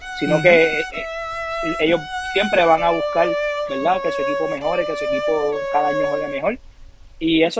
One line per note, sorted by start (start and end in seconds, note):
0.00 0.92 F#5
0.93 1.85 E5
1.85 2.77 F#5
2.77 3.68 D5
3.68 4.60 C#5
4.61 5.52 D5
5.52 6.44 C#5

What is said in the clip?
sino que eh, eh, ellos siempre van a buscar ¿verdad? que su equipo mejore, que su equipo cada año juegue mejor. Y eso